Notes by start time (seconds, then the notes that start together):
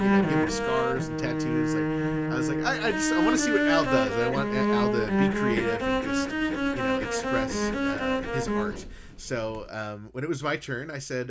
0.00 G3
0.23 D#3
0.47 A#3
0.98 D#3
2.89 D#4
3.37 D4
3.84 C4
4.07 A#3
4.35 G#3
5.08 G3
5.32 G#3
5.59 A#3
5.80 C4
6.04 C#4
6.29 D#4
6.54 C#4
6.77 C4
7.03 A#3
7.23 C4
7.52 G#3
7.73 C#4
7.98 C4
8.24 A#3
8.46 G#3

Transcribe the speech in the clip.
You know, give him scars and tattoos. Like I was like, I, I just I want to see what Al does. I want Al to be creative and just you know express uh, his art. So um, when it was my turn, I said.